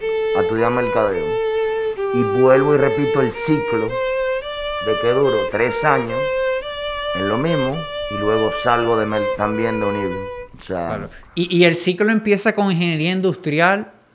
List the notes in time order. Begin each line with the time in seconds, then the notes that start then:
0.00 A4
0.56 B4
1.13 A4
1.96 G4
2.77 A4
3.33 A#4
3.88 C5
4.42 D5
5.22 C5
5.51 A#4
6.08 C5
6.61 D5
7.44 C5
7.72 D5
9.10 C5
9.38 B4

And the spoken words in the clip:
a estudiar mercadeo. Y vuelvo y repito el ciclo de que duro tres años en lo mismo y luego salgo de, también de Unive. y, y el ciclo empieza con ingeniería industrial